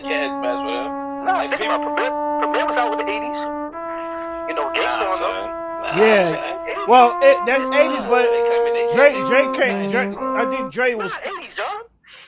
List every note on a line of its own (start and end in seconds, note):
0.00 1.60 C#4
1.60 3.72 D4
3.72 6.93 E4
6.98 7.50 F4
7.50 8.04 C4
8.04 9.10 A#3
9.10 9.62 C4
9.62 10.16 G3
10.18 10.72 C4